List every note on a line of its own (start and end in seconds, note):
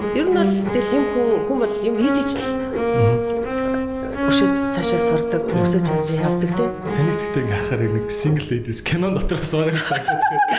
0.00 0.32 G#3
0.32 0.67 G3
0.67 2.01 G#3
2.01 2.35 C#4
2.39 2.73 C4
2.76 3.45 A#3
3.45 4.13 C4
4.14 4.80 C#4
4.80 5.49 A#3
5.51 5.86 F3
5.86 6.18 D#3
6.18 6.52 F3
6.52 6.87 F#3
6.88 8.26 G#3